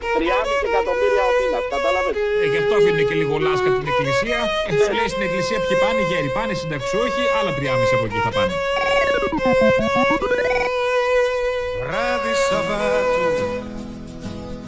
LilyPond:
\new Staff \with { instrumentName = "violin" } { \time 4/4 \tempo 4 = 141 ais'8 b'8 cis''8 ais'8 b'2 | cis''4 gis'2. | fis'4 b'8 cis''8 dis''4 gis'8 ais'8 | c''1 |
cis''2 c''4 ais'8 c''8 | cis''2 c''4 cis''4 | b'1 | cis''2 b'2 | }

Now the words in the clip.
3,5 εκατομμύρια ο μήνας. Κατάλαβες. Ε, γι' αυτό αφήνουν και λίγο λάσκα την εκκλησία. Ε, σου λέει στην εκκλησία ποιοι πάνε, γέροι πάνε, συνταξιούχοι, άλλα 3,5 από εκεί θα πάνε. Βράδυ Σαββάτου